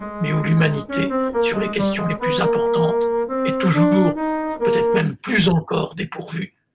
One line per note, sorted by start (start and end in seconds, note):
0.00 0.85 G#3
0.88 1.09 C#4
1.09 1.31 C4
1.33 1.52 A#3
1.52 1.74 G#3
1.78 1.96 G3
1.96 2.18 G#3
2.19 2.40 B3
2.41 3.27 A#3
3.27 3.71 C4
3.73 4.15 D4
4.15 4.59 D#4
4.59 5.02 A#3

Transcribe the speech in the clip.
mais où l'humanité, sur les questions les plus importantes, est toujours, peut-être même plus encore, dépourvue